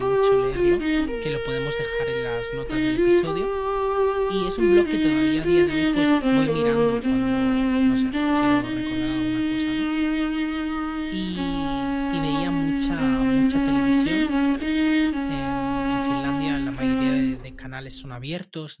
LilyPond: \new Staff \with { instrumentName = "viola" } { \time 4/4 \tempo 4 = 111 g'4 f'8 dis'8 ais'2~ | ais'4 dis'8 f'8 g'2~ | g'8 f'8 dis'4 f'8 dis'8 d'8 c'8 | ais4 c'2 d'4 |
dis'1~ | dis'4 cis'2. | c'4 cis'4 dis'8 cis'8 dis'4 | cis'2. c'4 | }